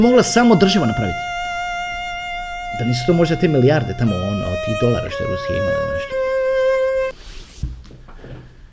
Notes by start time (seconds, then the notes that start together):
0.01 F5
4.05 D#5
5.10 C#5
6.09 C5